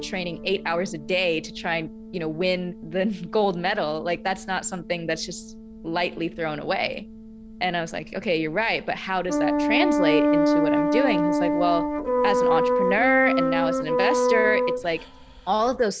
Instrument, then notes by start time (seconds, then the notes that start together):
bassoon
0.00 A3
9.27 D4
12.03 B3
12.97 C4
13.85 B3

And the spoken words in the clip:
training eight hours a day to try and you know win the gold medal. Like that's not something that's just lightly thrown away." And I was like, okay, you're right. But how does that translate into what I'm doing? He's like, well, as an entrepreneur and now as an investor, it's like all of those